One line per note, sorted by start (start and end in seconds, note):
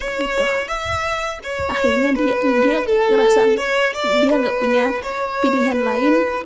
0.00 0.68 C#5
0.68 1.39 E5
1.43 2.15 C#5
2.15 2.86 B4
2.86 3.57 A4
3.57 3.93 C#5
3.93 4.29 D5
4.30 5.02 B4
5.02 5.72 C#5
5.72 6.44 B4